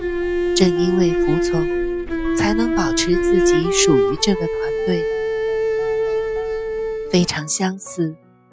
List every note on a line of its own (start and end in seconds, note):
0.00 2.07 F4
2.08 3.11 E4
3.11 3.63 F4
3.63 4.15 G4
4.18 7.28 A4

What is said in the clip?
正因为服从，才能保持自己属于这个团队。非常相似，